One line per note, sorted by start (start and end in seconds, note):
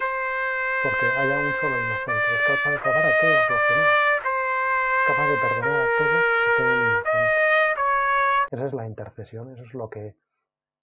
0.00 2.07 C5
2.07 2.78 D5
2.83 3.49 D#5
3.49 4.19 D5
4.24 5.61 C5
5.61 7.03 A#4
7.05 7.75 D#5
7.76 8.46 C#5